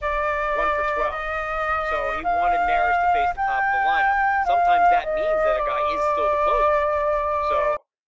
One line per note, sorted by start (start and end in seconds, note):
0.01 1.11 D5
1.11 2.22 D#5
2.23 3.34 F5
3.36 4.45 G5
4.45 5.01 F5
5.02 5.58 D#5
5.58 7.77 D5